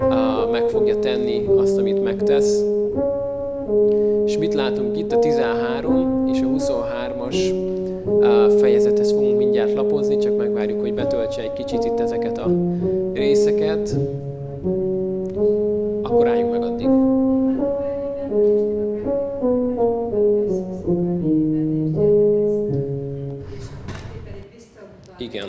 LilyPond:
\new Staff \with { instrumentName = "tuba" } { \time 4/4 \tempo 4 = 82 c'8 ais8 gis4 g4 gis4 | cis'4 gis2 ais4 | c'4 cis'4 fis4 gis4~ | gis2. cis'4 |
ais4 f8 fis8 gis4 cis4 | fis4 gis4 ais4 c'4 | cis'4 gis4 cis'8 b8 ais8 gis8 | fis8 f8 dis4 gis4 cis4 | }